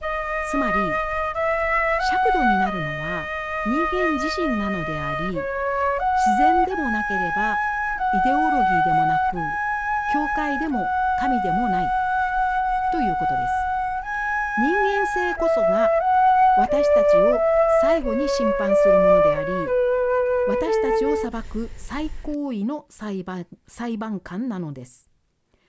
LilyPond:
\new Staff \with { instrumentName = "flute" } { \time 4/4 \tempo 4 = 90 dis''2 e''4 fis''4 | dis''1 | cis''4 fis''4 gis''2 | fis''2 gis''2 |
fis''1~ | fis''4 gis''2 e''4 | fis''4 d''4 e''4 cis''4 | d''4 cis''8 b'4. a'4 | }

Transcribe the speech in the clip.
つまり、尺度になるのは人間自身なのであり、自然でもなければイデオロギーでもなく、教会でも神でもないということです。人間性こそが私たちを最後に審判するものであり、私たちを裁く最高位の裁判裁判官なのです。